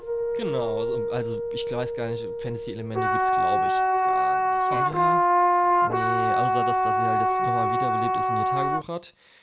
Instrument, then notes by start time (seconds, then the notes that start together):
trombone
0.00 A#4
2.95 F#4
4.92 F4
5.91 F#4